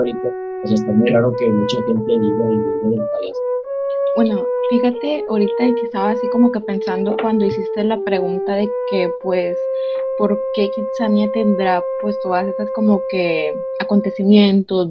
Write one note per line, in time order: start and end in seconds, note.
0.01 1.30 F#4
1.30 1.96 B4
1.96 2.95 A4
2.96 3.29 D5
3.31 3.63 B4
3.63 4.28 C#5
4.28 4.93 B4
4.93 5.09 A#4
5.13 5.27 G#4
5.27 5.92 A#4
5.92 6.58 B4
6.60 7.91 A4
7.91 8.57 G4
8.57 9.20 B4
9.20 14.48 C5